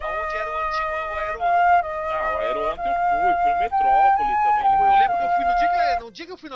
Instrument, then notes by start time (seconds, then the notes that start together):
flute
0.00 D#5
1.38 F5
1.81 D#5
2.77 F5
3.70 G5
4.16 G#5
4.62 G5
5.07 F5